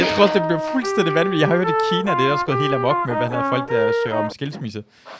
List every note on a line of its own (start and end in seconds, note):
0.01 0.81 D#4
0.81 1.63 G4
1.63 2.04 A4
2.07 2.48 F4
2.50 2.88 G4
2.88 3.09 F4
3.09 3.30 D#4
3.31 3.68 C#4
3.68 4.09 A#4
4.10 4.31 D#4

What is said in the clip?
Jeg tror også, det bliver fuldstændig vanvittigt. Jeg har hørt i Kina, det er også gået helt amok med, hvad der folk, der søger om skilsmisse.